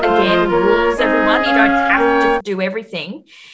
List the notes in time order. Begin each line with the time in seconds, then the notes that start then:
0.00 A3 F4 C5 F5
0.23 F3 D#5
0.48 A#3 A#4 C#5
0.96 C4 D#4 G#4 D#5
1.41 C#4 F5
1.92 A#3 C#5 G5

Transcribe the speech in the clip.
Again rules everyone. You don't have to do everything